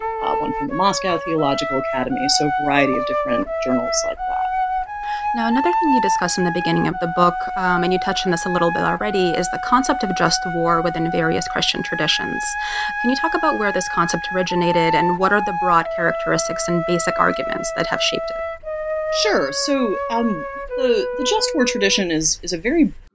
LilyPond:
\new Staff \with { instrumentName = "flute" } { \time 4/4 \tempo 4 = 87 a'4 cis''4 e''4 fis''4 | d''4 e''4 fis''4 gis''4 | a''4 gis''4 fis''2 | gis''4 fis''2.~ |
fis''4 gis''2.~ | gis''4 a''4 gis''4 e''4~ | e''2. dis''4 | cis''2 b'2 | }